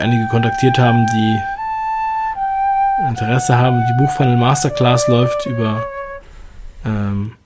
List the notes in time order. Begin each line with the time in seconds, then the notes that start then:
0.00 G5
1.56 A5
2.34 G5
3.13 F#5
4.68 D5
5.44 C#5